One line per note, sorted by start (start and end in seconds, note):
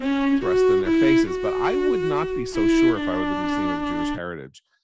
0.00 0.40 C#4
0.41 0.83 F#4
0.86 1.26 E4
1.26 2.52 F#4
2.54 2.95 E4
2.95 4.18 D4